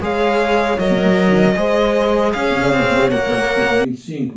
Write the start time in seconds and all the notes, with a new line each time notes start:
0.00 G#3 G#4 C#5 F5
0.78 F#3 A#4 D#5
1.54 G#3 G#4 C5
2.32 C#4 C#5 F5
2.72 C4
3.10 A#3 A#4 F#5